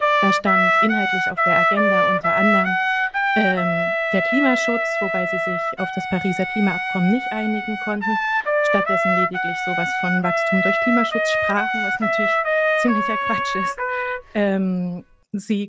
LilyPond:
\new Staff \with { instrumentName = "trumpet" } { \time 4/4 \tempo 4 = 135 d''4 e''4 fis''4 e''4 | d''4 e''4 fis''4 g''4 | e''1~ | e''4 fis''2.~ |
fis''2 a''4 d''4 | e''4 fis''2 e''4~ | e''4 dis''4 fis''4 e''4 | dis''4 cis''2 b'4 | }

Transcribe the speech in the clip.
Da stand inhaltlich auf der Agenda unter anderem ähm, der Klimaschutz, wobei sie sich auf das Pariser Klimaabkommen nicht einigen konnten, stattdessen lediglich sowas von Wachstum durch Klimaschutz sprachen, was natürlich ziemlicher Quatsch ist. Ähm, Sie